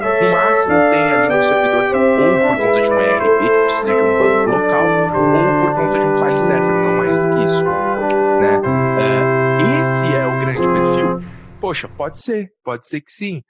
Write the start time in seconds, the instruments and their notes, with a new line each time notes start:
0.00 tuba A3, trombone A4, horn C#5, trumpet E5
0.66 tuba D4, horn D5, trumpet F5
1.27 tuba B3, trombone G4, trumpet G5
1.89 tuba C4, horn C5, trumpet E5
2.41 trombone D4
2.56 tuba G#3, trombone E4, horn B4
2.90 trumpet D5
3.19 tuba A3, horn A4, trumpet C5
3.84 trombone C4, trumpet E5
4.18 tuba G3
4.46 tuba F#3, trombone D4, trumpet D5
4.78 tuba E3
5.12 tuba D3, horn G4, trumpet C5
5.45 horn F#4
5.74 tuba G3, horn G4, trumpet B4
6.39 tuba F3
7.03 tuba E3, trombone E4
7.65 tuba G3, trombone F4
8.00 trombone D4
8.62 tuba C3, trombone E4, trumpet C5
10.54 tuba F3, trombone C4, horn F4, trumpet G#4